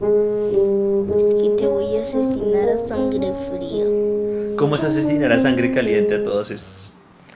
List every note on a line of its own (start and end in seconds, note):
0.00 0.52 G#3
0.52 1.05 G3
1.08 1.60 G#3
1.60 2.12 C#4
2.12 2.39 C4
2.39 2.62 G#3
2.62 2.89 A#3
2.95 3.17 C4
3.17 3.70 C#4
3.70 4.76 G#3
4.77 5.03 D#4
5.03 5.29 D4
5.31 5.82 C4
5.82 6.35 G#3